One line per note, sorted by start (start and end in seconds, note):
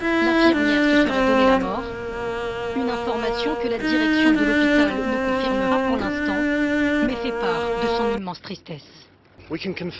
0.00 0.53 E4
0.53 1.07 D4
1.08 1.61 C4
1.61 3.79 A#3
3.81 4.34 D#4
4.34 4.88 D4
4.88 5.98 C4
6.02 7.09 D4
7.09 8.18 A#3